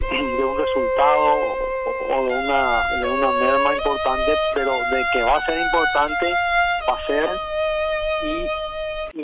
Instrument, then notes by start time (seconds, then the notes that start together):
violin
0.01 C5
2.29 F5
3.03 C#5
3.78 D#5
4.56 F5
5.33 F#5
6.08 F5
6.80 D#5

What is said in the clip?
de un resultado o de una de una merma importante, pero de que va a ser importante va a ser y y